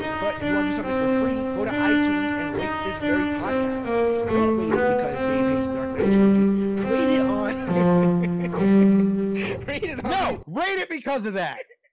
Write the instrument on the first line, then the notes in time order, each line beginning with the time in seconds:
double bass
0.00 D#4
0.41 D4
0.83 C4
1.69 D4
2.58 D#4
3.00 D4
3.44 C4
3.85 A#3
4.28 A3
4.74 B3
5.14 C4
6.01 G3
6.83 C4
7.68 F3
8.57 G3